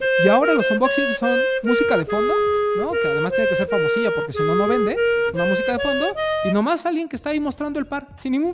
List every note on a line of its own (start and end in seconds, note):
0.00 0.41 C5
0.41 0.59 A#4
0.59 0.79 C5
0.83 1.21 C#5
1.21 1.62 C5
1.64 2.05 A#4
2.06 2.89 G#4
2.89 3.29 A#4
3.29 3.68 C5
3.68 4.29 A#4
4.33 4.93 G#4
4.93 5.34 A#4
5.34 5.75 C5
5.76 6.14 C#5
6.14 6.55 D#5